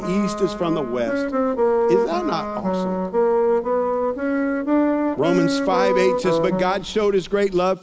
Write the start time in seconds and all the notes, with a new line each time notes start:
0.00 G#3
1.06 C#4
1.31 C4
1.55 A#3
2.10 G#3
2.62 F#3
3.11 A#3
3.62 B3
4.15 C#4
4.65 D4
5.21 C#4
5.69 B3
6.23 E3
6.49 F#3